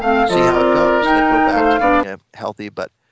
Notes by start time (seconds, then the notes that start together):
0.00 A3 C4 F5
0.28 F3 F4 A4 D#5
0.53 C4 A#4 D5
1.02 D#4 G5
1.52 A3 C5 F5
1.79 B3 D4 D5